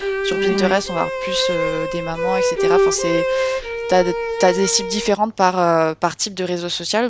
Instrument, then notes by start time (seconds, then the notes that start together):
violin
0.00 G4
0.85 C5
2.15 B4
2.56 G4
2.97 C5
3.62 A#4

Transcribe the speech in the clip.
Sur Pinterest, on va avoir plus euh, des mamans, etc. Enfin, c'est t'as as des cibles différentes par, euh, par type de réseau social.